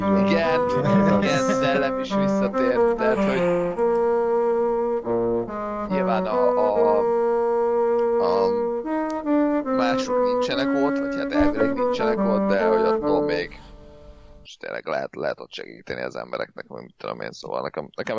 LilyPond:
\new Staff \with { instrumentName = "bassoon" } { \time 4/4 \tempo 4 = 143 g4 b4 g4 c'4~ | c'4 g4 c'8 ais8 a8 g8 | f4 ais2. | ais,4 gis4 fis4 b4 |
ais1~ | ais4 dis'4 d'4 c'4 | b4 cis'2 d'8 cis'8 | b8 a8 g4 a4 d4 | }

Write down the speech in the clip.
Igen, igen, szellem is visszatért, tehát hogy nyilván a, a, a mások nincsenek ott, vagy hát elvileg nincsenek ott, de hogy attól még és tényleg lehet, lehet ott segíteni az embereknek, vagy mit tudom én, szóval nekem, nekem